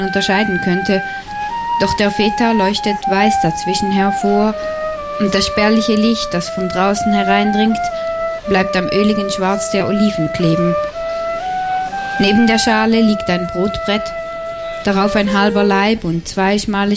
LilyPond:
\new Staff \with { instrumentName = "flute" } { \time 4/4 \tempo 4 = 121 g''2~ g''8 gis''8 ais''4 | gis''4 ais''8 gis''8 g''4 gis''4 | g''8 f''8 dis''4 d''2~ | d''4 e''4 f''4 g''8 f''8 |
e''4 d''2 e''4~ | e''4 d''4 e''4 fis''4 | g''2 e''2~ | e''2 d''8. c''16 ais'4 | }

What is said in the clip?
unterscheiden könnte. Doch der Feta leuchtet weiß dazwischen hervor und das spärliche Licht, das von draußen hereindringt, bleibt am öligen Schwarz der Oliven kleben. Neben der Schale liegt ein Brotbrett, darauf ein halber Leib und zwei schmale